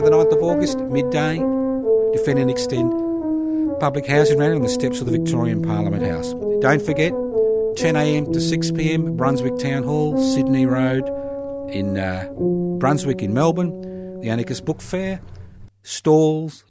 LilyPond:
\new Staff \with { instrumentName = "tuba" } { \time 4/4 \tempo 4 = 131 a4 d'8 c'8 b4 c'4 | a4 b4 e'4 dis'4 | cis'4 a4 b4 e4~ | e4 b4 gis4 cis'8 b8 |
a4 b4 e2 | b2 c'2 | cis'2. f4 | fis1 | }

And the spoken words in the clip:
the 9th of August, midday, Defend and Extend Public Housing Rally on the steps of the Victorian Parliament House. Don't forget, 10am to 6pm, Brunswick Town Hall, Sydney Road in uh, Brunswick in Melbourne, the Anarchist Book Fair, stalls,